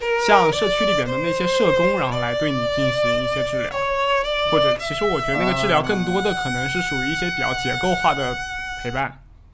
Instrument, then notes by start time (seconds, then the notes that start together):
violin
0.00 A#4
0.52 D5
1.05 C5
2.11 D5
3.71 C#5
4.24 D5
4.79 E5
5.83 F#5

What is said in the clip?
像社区里边的那些社工，然后来对你进行一些治疗，或者其实我觉得那个治疗更多的可能是属于一些比较结构化的陪伴。